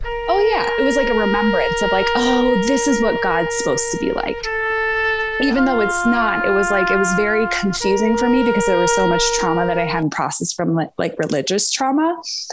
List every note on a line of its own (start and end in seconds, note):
0.04 4.43 A#4
4.43 5.54 A4
5.55 7.77 F4
7.80 10.03 A#4